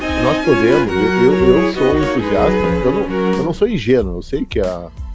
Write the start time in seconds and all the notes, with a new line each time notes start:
0.00 C4 D#4 D#5 G#5
0.43 C#4 F4 C#5
0.68 B4
0.85 F#3 F#4 A#4 F#5
1.30 C#5
1.52 E4 G#4
1.74 B3 D#4 F#4 D#5
1.97 A#3 C#5
2.18 G#3 G#4 B4
2.39 F#3
2.61 F3 C#4
2.80 C#3
3.08 F#3 F#4 A#4